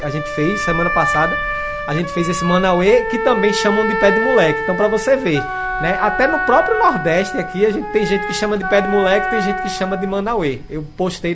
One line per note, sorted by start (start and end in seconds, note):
0.00 2.01 D5
2.01 2.84 C#5
2.85 5.32 A4
5.32 7.79 F#4
7.79 8.60 G#4
8.60 10.24 F#4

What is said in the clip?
a gente fez, semana passada, a gente fez esse Manauê, que também chamam de pé de moleque. Então, para você ver, né? Até no próprio Nordeste aqui, a gente tem gente que chama de pé de moleque, tem gente que chama de Manauê. Eu postei